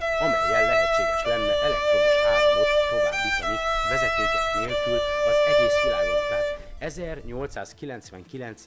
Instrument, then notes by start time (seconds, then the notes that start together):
violin
0.00 E5
1.24 D5
3.12 G5
3.42 E5
4.69 D5